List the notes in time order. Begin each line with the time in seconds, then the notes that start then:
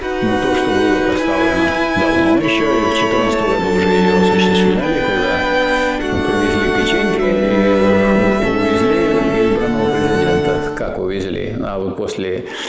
0.00 D#4 F#4 B4 F#5
1.18 E4 G#5
2.38 A3 C#5 B5
3.31 A5
3.58 F#3 D4 A4
4.79 B3 B4 G5
6.00 A3 F#4 F#5
7.18 G3 B4 E5
8.39 A3 C#4 A4
9.60 D3 A3 F#5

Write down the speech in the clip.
ну, то, что было поставлено давно еще, и в 2014 году уже ее осуществляли, когда привезли печеньки и увезли избранного президента. Как увезли? А вот после